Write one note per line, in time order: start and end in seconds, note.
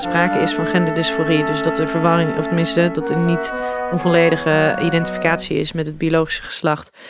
0.00 0.28 F3
0.00 0.99 D4
0.00 3.00 A4
0.00 0.50 F5
0.29 0.50 G3
0.50 2.98 A3
0.50 2.98 E5
1.01 3.49 C#4
2.98 3.48 A#3
2.98 3.97 F#4
2.98 3.22 F#5
3.23 3.46 E5
3.46 3.98 B3
3.46 4.49 B3
3.46 3.95 D#5
3.96 4.49 E3
3.96 4.46 G#4
3.96 4.95 C#5
4.49 4.96 F#3
4.49 4.98 A#3
4.49 5.48 F#4
4.95 5.45 B2
4.95 5.47 F#3
4.95 5.45 D#5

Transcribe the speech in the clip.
sprake is van genderdysforie, dus dat er verwarring, of tenminste dat er niet onvolledige identificatie is met het biologische geslacht,